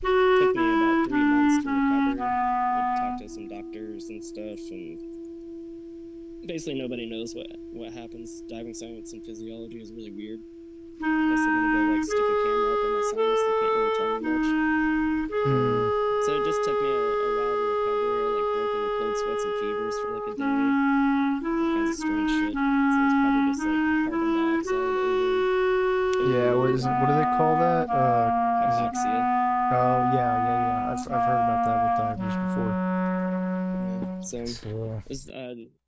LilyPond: \new Staff \with { instrumentName = "clarinet" } { \time 4/4 \tempo 4 = 56 fis'8 e'8 d'8 cis'8 b4 e'4~ | e'1~ | e'2~ e'16 dis'4 gis'8.~ | gis'16 a'4 dis'4 gis'4.~ gis'16~ |
gis'2. cis'4 | e'8 dis'8 cis'4 dis'8 e'8 fis'4~ | fis'4 b4 ais4 b4~ | b4 ais4 fis2 | }